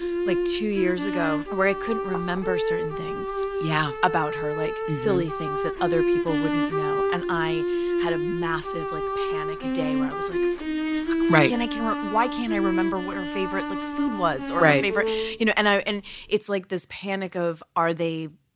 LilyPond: \new Staff \with { instrumentName = "viola" } { \time 4/4 \tempo 4 = 125 f'4. e'8 d'4 g'4~ | g'4 a'4 g'2 | a'2. g'4 | f'4 d'4 g'4 f'4~ |
f'2 g'2 | c'4 g'8 f'8 dis'4 e'4 | d'2 e'4 d'4~ | d'2 cis'4 a4 | }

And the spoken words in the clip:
like two years ago where I couldn't remember certain things Yeah. about her, like silly things that other people wouldn't know. And I had a massive like panic day where I was like, "F- Fuck, why Right. can't I can why can't I remember what her favorite like food was or her favorite you know and I and it's like this panic of are they